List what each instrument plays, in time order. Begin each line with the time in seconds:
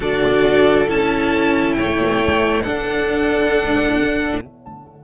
0.00 cello D4, viola F#4, violin A4 D5
0.88 cello C#4, viola E4, violin A5
1.73 cello A3, violin C#5 G5
2.62 cello D4, viola D4, violin A4 F#5